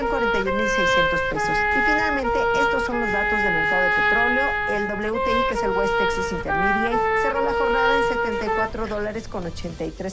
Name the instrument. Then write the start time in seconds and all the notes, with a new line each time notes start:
oboe
0.00 A#4
0.45 C5
1.35 G#4
2.23 A#4
2.91 G#4
5.13 C5
5.54 A#4
6.47 G4
6.90 A4
7.34 A#4
8.46 A4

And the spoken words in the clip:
en 41.600 pesos. Y finalmente, estos son los datos del mercado de petróleo. El WTI, que es el West Texas Intermediate, cerró la jornada en 74 dólares con 83